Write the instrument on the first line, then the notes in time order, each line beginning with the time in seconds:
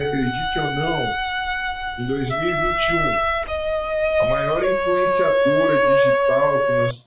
violin
0.00 F#5
2.30 E5
3.47 D#5
4.62 C#5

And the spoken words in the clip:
acredite ou não, em 2021, a maior influenciadora digital que nós